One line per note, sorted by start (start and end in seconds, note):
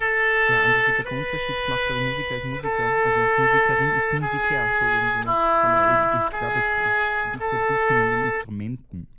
0.00 1.04 A4
1.04 2.62 B4
2.63 4.21 A4
4.21 5.25 G#4
5.25 6.31 E4
6.32 7.37 G#4
7.40 8.44 A4